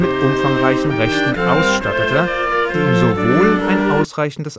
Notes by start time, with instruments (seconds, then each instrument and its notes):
0.00 cello C3 D#4, clarinet G4, oboe C5
0.46 cello C4
0.89 cello D#3, oboe G5
1.11 cello D4
1.35 cello F3 C4, clarinet A4, oboe F5
1.56 cello G3, clarinet A#4
1.80 cello A3 F4, oboe C5, clarinet C5
2.24 cello A#3, oboe D5
2.48 clarinet A#4
2.68 cello F3, clarinet A4, oboe C5
3.14 cello F#3 D4, oboe D5
3.60 cello G3, oboe A#4
3.81 clarinet G4
3.95 clarinet F4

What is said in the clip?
mit umfangreichen Rechten ausstattete, die ihm sowohl ein ausreichendes